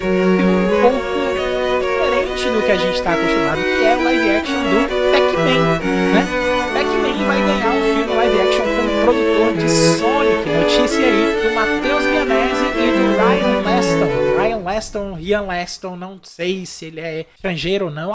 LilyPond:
<<
  \new Staff \with { instrumentName = "violin" } { \time 4/4 \tempo 4 = 132 cis''2. dis''4 | cis''4 dis''4.~ dis''16 e''4 fis''16~ | fis''8. g''4 fis''8 e''8 d''4 e''16~ | e''8. fis''2. e''16~ |
e''4.~ e''16 d''4~ d''16 e''8 d''8 | cis''4 b'4 cis''4 d''4 | e''4 fis''4 g''4 e''4~ | e''4 d''4 cis''4 b'4 | }
  \new Staff \with { instrumentName = "violin" } { \time 4/4 ais'4. b'8 cis''4. b'8 | ais'8 cis''8 b'4.~ b'16 ais'4 b'16~ | b'4.~ b'16 cis''4 b'4~ b'16~ | b'8. ais'4 b'4 fis'4 b'16~ |
b'8. a'4 b'2~ b'16 | a'4 gis'4 a'4 gis'4 | a'2 g'2 | c''4. b'8 a'2 | }
  \new Staff \with { instrumentName = "viola" } { \time 4/4 fis'4 gis'4 fis'2~ | fis'2~ fis'8. e'4 fis'16~ | fis'8. e'4 cis'4 fis'4 g'16~ | g'8. cis'4 d'2~ d'16~ |
d'8. cis'4 fis'4~ fis'16 e'4~ | e'2. d'4 | e'4 d'2 c'8 d'8 | e'4 a8 b8 cis'4 fis'4 | }
  \new Staff \with { instrumentName = "cello" } { \time 4/4 fis4. gis8 ais4 b4 | ais4 b4.~ b16 cis'4 dis'16~ | dis'8. e'4 ais4 b4 e16~ | e8. fis4 b4 a4 g16~ |
g8. a2~ a16 gis4 | a4 e4 a4 b4 | cis'4 d'4 b4 c'8 b8 | a8 g8 fis8 g8 fis8 e8 d4 | }
>>